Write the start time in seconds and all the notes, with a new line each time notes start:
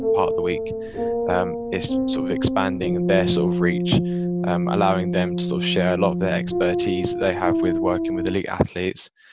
0.00 A3
0.96 A#3
1.88 C4
2.82 F3
6.50 F4
7.41 E4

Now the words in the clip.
part of the week, um, it's sort of expanding their sort of reach, um, allowing them to sort of share a lot of their expertise that they have with working with elite athletes